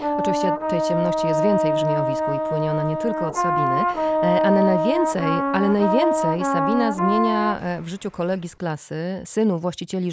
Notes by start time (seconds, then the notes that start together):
0.00 D4
0.60 D#4
3.35 F4
3.94 D#4
5.16 C#4
5.77 D#4
6.37 C#4
6.97 F4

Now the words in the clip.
Oczywiście tej ciemności jest więcej w Żmijowisku i płynie ona nie tylko od Sabiny, e, ale najwięcej, ale najwięcej Sabina zmienia e, w życiu kolegi z klasy, synu właścicieli